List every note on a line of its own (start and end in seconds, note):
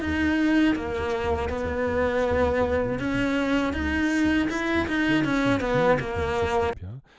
0.00 0.75 D#4
0.75 1.49 A#3
1.49 2.99 B3
2.99 3.73 C#4
3.73 4.48 D#4
4.49 4.87 E4
4.88 5.24 D#4
5.24 5.60 C#4
5.60 5.98 B3
5.99 6.73 A#3